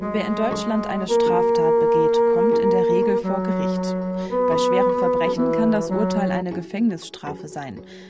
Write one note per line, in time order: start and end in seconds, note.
0.00 1.07 G#3
1.08 3.22 A#3
3.22 4.29 F#3
4.29 5.35 B3
5.35 5.88 E3
5.88 6.42 F#3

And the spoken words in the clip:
Wer in Deutschland eine Straftat begeht, kommt in der Regel vor Gericht. Bei schweren Verbrechen kann das Urteil eine Gefängnisstrafe sein.